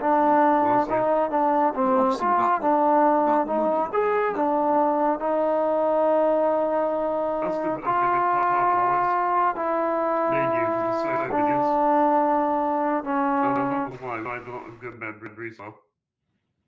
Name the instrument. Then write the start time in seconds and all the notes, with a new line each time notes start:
trombone
0.00 D4
0.89 D#4
1.30 D4
1.74 C4
2.19 F4
2.61 D4
3.46 D#4
3.92 G#4
4.35 D4
5.19 D#4
7.85 F4
9.55 E4
11.31 D4
13.04 C#4